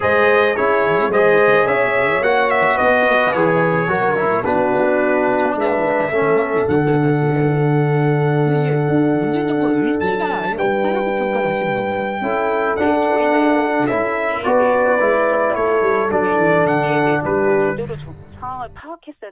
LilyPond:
<<
  \new Staff \with { instrumentName = "trumpet" } { \time 4/4 \tempo 4 = 108 dis''4 cis''4 dis''4 e''4 | fis''8 e''8 dis''4 cis''2 | b'2 e''2 | fis''1~ |
fis''2 a''4 g''4~ | g''2. fis''4~ | fis''4 e''4 d''2 | cis''4 d''4 fis''4 b'4 | }
  \new Staff \with { instrumentName = "horn" } { \time 4/4 c''4 gis'4 c''4 cis''4~ | cis''4 b'2 ais'4 | fis'2 b'4 a'4~ | a'1~ |
a'2. b'4~ | b'2 a'2~ | a'2 b'2 | a'2. g'4 | }
  \new Staff \with { instrumentName = "trombone" } { \time 4/4 gis'4 e'4 gis'2 | fis'2 gis'4 fis'8 e'8 | d'2. cis'4 | d'1~ |
d'1~ | d'2 e'4 d'4~ | d'4 e'4 fis'4 e'4~ | e'4 d'2. | }
  \new Staff \with { instrumentName = "tuba" } { \time 4/4 gis4 cis'4 gis4 cis'4 | ais4 b4 e4 fis4 | b2 gis4 a4 | d1 |
d'2 fis4 g4~ | g2 cis'4 d'4~ | d'4 cis'4 b4 gis4 | a8 g8 fis8 e8 d4 g4 | }
>>